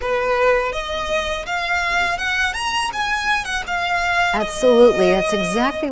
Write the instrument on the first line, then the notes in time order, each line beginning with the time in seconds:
violin
0.01 B4
0.72 D#5
1.46 F5
2.18 F#5
2.53 A#5
2.93 G#5
3.45 F#5
3.67 F5
4.39 D#5